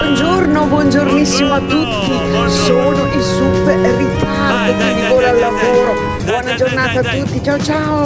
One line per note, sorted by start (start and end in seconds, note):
0.00 2.05 F#3
0.00 2.07 A#3
0.00 2.06 C#4
0.00 2.07 F#4
2.05 3.08 F3
2.05 3.12 C#4
2.05 3.08 G#4
2.05 4.14 C#5
3.08 4.15 F#3
3.08 4.13 F#4
3.08 5.15 A#4
4.13 5.17 G3
4.13 6.20 D#4
4.13 5.15 D#5
5.15 6.20 G#3
5.15 6.20 G#4
5.15 6.19 B4